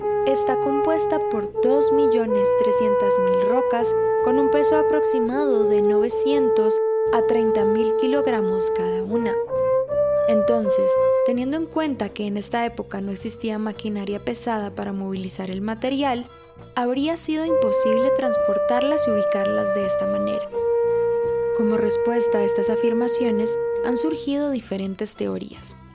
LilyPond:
\new Staff \with { instrumentName = "horn" } { \time 4/4 \tempo 4 = 79 gis'2 a'4 b'4~ | b'4 a'2 gis'4 | a'1 | ais'8 c''8 d''4 c''4 ais'4~ |
ais'1~ | ais'2. c''4 | d''2. ais'4~ | ais'1 | }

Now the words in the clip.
está compuesta por 2.300.000 rocas con un peso aproximado de 900 a 30.000 kilogramos cada una. Entonces, teniendo en cuenta que en esta época no existía maquinaria pesada para movilizar el material, habría sido imposible transportarlas y ubicarlas de esta manera. Como respuesta a estas afirmaciones han surgido diferentes teorías,